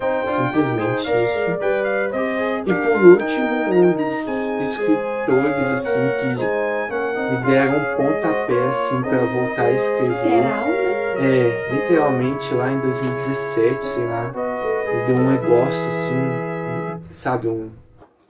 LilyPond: <<
  \new Staff \with { instrumentName = "trumpet" } { \time 4/4 \tempo 4 = 113 g''2 f''4 g''8 f''8 | dis''4 f''4 g''4 ais''16 g''16 ais''8 | gis''2 f''4 fis''4 | gis''4 fis''4 f''4 dis''4 |
cis''4 dis''2 f''4~ | f''4 dis''2 cis''4~ | cis''2. dis''4~ | dis''4 e''2. | }
  \new Staff \with { instrumentName = "horn" } { \time 4/4 c''4 ais'8 c''8 d''2 | c''4 ais'2. | gis'4 c''4 cis''2 | c''4 ais'4 gis'8 cis''4 c''8 |
cis''4 gis'8 ais'8 c''4 cis''4~ | cis''2 c''4 gis'4~ | gis'2~ gis'8 ais'8 b'4~ | b'1 | }
  \new Staff \with { instrumentName = "trombone" } { \time 4/4 dis'8 f'8 g'8 gis'8 ais'4 b'4 | g'8 gis'8 g'8 f'8 dis'2~ | dis'4 gis'2 ais'4 | dis'4 cis'8 dis'8 f'16 fis'16 gis'4 fis'8 |
f'4 dis'4 gis'2 | ais'2 gis'8 fis'8 e'4~ | e'2. fis'4 | gis'8 a'8 gis'2. | }
  \new Staff \with { instrumentName = "tuba" } { \time 4/4 c'8 d'8 dis'4 ais8 gis8 g4 | c'4 d'4 dis'2 | c'4 gis4 cis'8 c'8 ais4 | gis4 ais8 c'8 cis'4 gis4 |
ais4 c'4 gis4 cis'8 c'8 | ais8 gis8 fis4 gis4 cis4~ | cis2 cis'4 b8 a8 | gis8 fis8 e2. | }
>>